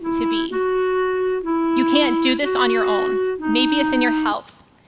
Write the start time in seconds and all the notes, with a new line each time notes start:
0.00 E4
0.48 F#4
1.42 E4
2.41 F#4
3.37 D#4